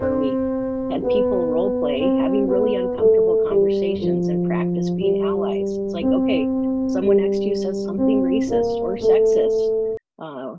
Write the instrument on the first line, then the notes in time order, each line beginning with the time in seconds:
tuba
0.00 C4
1.03 B3
1.99 C4
2.48 B3
2.99 A3
3.49 G3
4.01 F3
5.00 G3
6.02 C4
7.01 G3
7.97 C4
8.50 A#3
9.01 A3